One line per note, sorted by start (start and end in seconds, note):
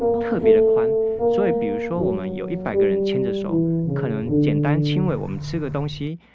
0.00 0.39 A#3
0.41 1.19 A3
1.19 1.97 A#3
1.98 2.72 F#3
2.72 3.49 G3
3.49 3.87 E3
3.87 4.26 C#3
4.28 5.06 D3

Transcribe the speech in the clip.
特别的宽。所以，比如说我们有一百个人牵着手，可能简单轻微，我们吃个东西